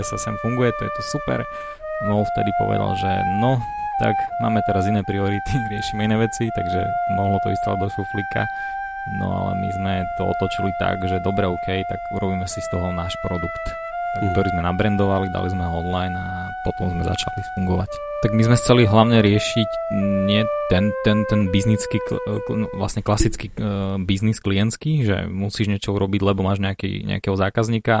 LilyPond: \new Staff \with { instrumentName = "flute" } { \time 4/4 \tempo 4 = 84 d''2~ d''8 dis''8 f''4 | g''4 gis''8 g''8 f''4 g''4~ | g''4 f''2 g''4~ | g''4 f''2.~ |
f''4. e''2 f''8~ | f''8 fis''2.~ fis''8~ | fis''4 d''2 e''4 | d''4 c''4 b'2 | }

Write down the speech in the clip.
sa, sem funguje, to je to super. MOL vtedy povedal, že no, tak máme teraz iné priority, riešime iné veci, takže mohlo to ísť do šuflíka. No ale my sme to otočili tak, že dobre, OK, tak urobíme si z toho náš produkt, tak, mm. ktorý sme nabrandovali, dali sme ho online a potom sme začali fungovať. Tak my sme chceli hlavne riešiť nie ten, ten, ten biznický, no, vlastne klasický uh, biznis klientský, že musíš niečo urobiť, lebo máš nejaký, nejakého zákazníka